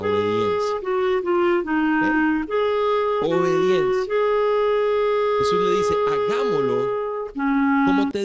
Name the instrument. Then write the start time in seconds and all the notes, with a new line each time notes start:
clarinet
0.00 G#4
0.81 F#4
1.22 F4
1.63 D#4
2.47 G#4
3.27 F#4
4.06 G#4
7.35 C#4